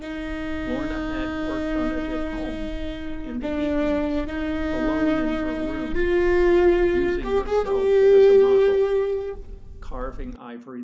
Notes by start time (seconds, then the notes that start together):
0.00 D#4
3.42 D4
4.26 D#4
5.94 F4
7.23 G4
7.46 G#4
7.65 G4